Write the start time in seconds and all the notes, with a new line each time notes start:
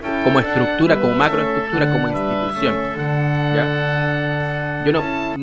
0.00 C#4 E4 A4 G5
0.41 D4 F#5
0.82 G3 B3 B4 E5
1.24 C#4 A4
1.30 A3
1.71 D3 D4 F#5
2.10 G3 B4 E5
2.54 A3 C#4 A4
2.95 D3 D4 F#5
4.95 C#4 E4 A5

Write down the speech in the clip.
como estructura, como macroestructura, como institución. ¿Ya? Yo, no,